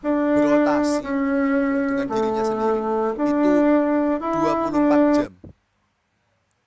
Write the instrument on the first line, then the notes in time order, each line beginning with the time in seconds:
bassoon
0.02 D4
1.02 C#4
2.09 A3
3.17 D4
4.20 E4
4.71 D4